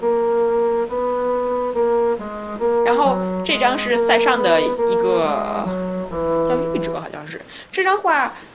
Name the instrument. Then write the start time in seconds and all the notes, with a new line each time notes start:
bassoon
0.00 A#3
0.88 B3
1.73 A#3
2.18 G#3
2.58 A#3
3.03 F#3
3.47 G#3
3.90 A#3
4.34 B3
4.76 A#3
5.23 G#3
5.63 F#3
6.10 E3